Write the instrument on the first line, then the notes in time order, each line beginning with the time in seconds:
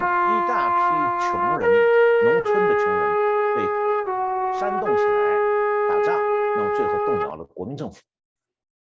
trombone
0.00 F4
1.62 A#4
2.44 G#4
4.05 F#4
4.85 G#4